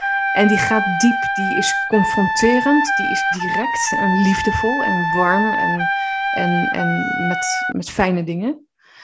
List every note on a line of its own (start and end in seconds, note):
0.00 1.91 G5
1.91 2.86 A5
2.86 3.35 G5
3.39 3.62 A5
3.62 3.85 A#5
3.85 5.78 A5
5.78 6.75 G5
6.77 7.72 F#5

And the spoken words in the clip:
En die gaat diep, die is confronterend, die is direct en liefdevol en warm en, en, en met, met fijne dingen.